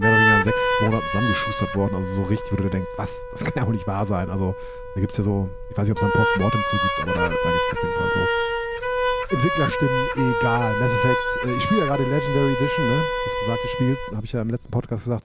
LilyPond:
\new Staff \with { instrumentName = "oboe" } { \time 4/4 \tempo 4 = 136 a'4 b'4 cis''2 | b'1~ | b'1~ | b'4. ais'4 cis''4. |
b'16 ais'16 b'4 ais'2~ ais'8 | b'4 cis''4 b'4 ais'4 | b'2 cis''4 b'4~ | b'1 | }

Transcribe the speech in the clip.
mehr oder weniger in sechs Monaten zusammengeschustert worden. Also so richtig, wo du dir denkst, was, das kann ja wohl nicht wahr sein. Also da gibt es ja so, ich weiß nicht, ob es ein Postmortem zugibt, aber da, da gibt es auf jeden Fall so Entwicklerstimmen, egal. Mass Effect, äh, ich spiele ja gerade Legendary Edition, ne? Das besagte Spiel, habe ich ja im letzten Podcast gesagt,